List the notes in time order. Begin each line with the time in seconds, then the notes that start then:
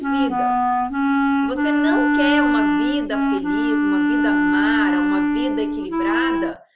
0.00 C#4
0.29 B3
0.89 C#4
1.53 D4
3.08 C#4
3.41 D4
5.88 E4